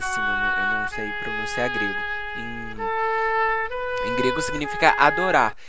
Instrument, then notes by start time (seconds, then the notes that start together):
oboe
0.00 F#4
0.90 G#4
2.78 A4
3.69 B4
4.62 G#4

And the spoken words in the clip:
assim, eu não, eu não sei pronunciar grego. Em, em grego significa adorar.